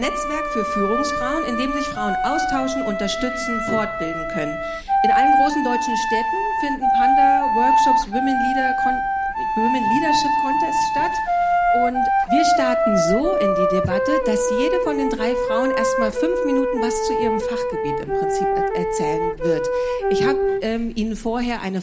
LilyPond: \new Staff \with { instrumentName = "flute" } { \time 4/4 \tempo 4 = 93 d''2. fis''4 | e''2.~ e''8 g''8~ | g''8 a''2 g''4 a''8~ | a''8 g''2 a''4.~ |
a''4. f''4 g''8 f''8 e''8~ | e''8 d''4 c''8 b'4 a'8 b'8 | c''4 b'4 a'4 b'8 a'8 | g'4 a'4 b'4 g'4 | }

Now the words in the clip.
Netzwerk für Führungsfrauen, in dem sich Frauen austauschen, unterstützen, fortbilden können. In allen großen deutschen Städten finden Panda Workshops Women, Leader Women Leadership Contest statt und wir starten so in die Debatte, dass jede von den drei Frauen erstmal fünf Minuten was zu ihrem Fachgebiet im Prinzip erzählen wird. Ich habe ähm, Ihnen vorher eine